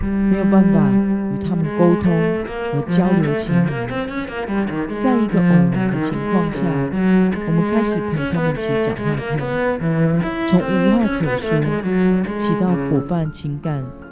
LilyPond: \new Staff \with { instrumentName = "cello" } { \time 4/4 \tempo 4 = 147 g1 | gis4 a4 ais4 f8 g8 | a8 f8 ais8 c'8 cis'8 ais8 g8 dis8 | gis4 f4 fis8 dis8 gis4 |
cis4 fis4 gis2 | cis'8 b8 a4 gis8 ais8 b4 | e4 e'4 c'4 cis'8 b8 | a8 gis8 fis4 gis4 cis4 | }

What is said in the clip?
没有办法与他们沟通和交流情谊。在一个偶然的情况下，我们开始陪他们骑脚踏车，从无话可说骑到伙伴情感